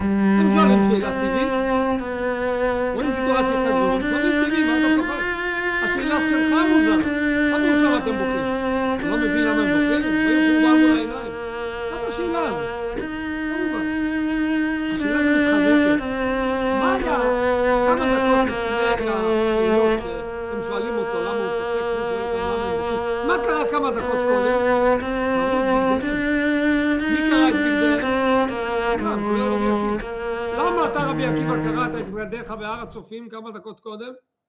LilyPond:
\new Staff \with { instrumentName = "cello" } { \time 4/4 \tempo 4 = 60 g4 c'4 b4 c'4 | d'8 dis'8 f'4 dis'4 d'4 | c'4 d'4 dis'4 ais4~ | ais4 dis'2 d'4 |
c'4 b4 c'8 ais8 a4 | ais1 | b4 c'4 d'4 dis'8 d'8 | c'8 ais8 gis4 ais4 dis4 | }